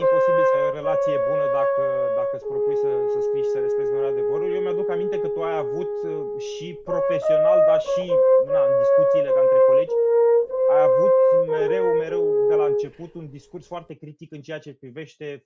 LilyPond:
\new Staff \with { instrumentName = "horn" } { \time 4/4 \tempo 4 = 149 c''2 cis''2~ | cis''2 gis'2~ | gis'1~ | gis'1~ |
gis'4 cis''4 dis''4. cis''8 | c''4 cis''2 c''4~ | c''8 ais'4. c''2~ | c''8 ais'16 gis'16 ais'4 gis'2 | }